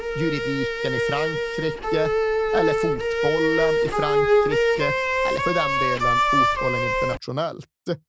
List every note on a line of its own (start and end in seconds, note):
0.00 1.78 A#4
1.83 2.99 A4
2.99 3.89 A#4
3.91 4.51 G#4
4.51 4.79 A#4
4.79 5.37 C5
5.37 5.96 C#5
5.99 6.55 D5
6.55 7.15 C5